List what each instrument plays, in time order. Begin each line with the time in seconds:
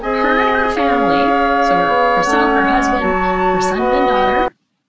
0.00 bassoon C4, clarinet G#4, oboe D#5, flute G#5
0.74 bassoon C#4, oboe C#5, flute F5
1.87 bassoon B3
2.23 bassoon A3, clarinet C#4, flute F#5
2.62 bassoon G#3
2.99 bassoon F#3, clarinet F#4, flute A5
3.75 bassoon B3, oboe D#5, flute F#5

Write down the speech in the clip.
her and her family, so her, herself, her husband, her son and daughter,